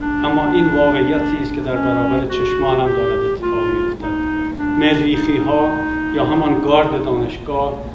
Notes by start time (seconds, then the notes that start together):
0.00 D4
1.71 C#4
2.25 F#4
2.82 G4
3.39 F4
3.99 D#4
4.54 D4
5.09 D#4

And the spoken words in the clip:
اما این واقعیتی است که در برابر چشمانم دارد اتفاق می افتد مریخی ها یا همان گارد دانشگاه